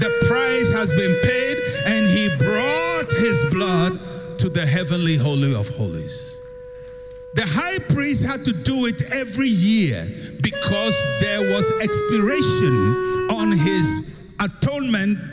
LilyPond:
\new Staff \with { instrumentName = "clarinet" } { \time 4/4 \tempo 4 = 137 ais'2 b'2 | cis''4. b'4. ais'4 | fis'4 b'2.~ | b'1~ |
b'1~ | b'1 | cis''2 b'8 a'8 gis'4 | fis'2~ fis'8 e'8 dis'4 | }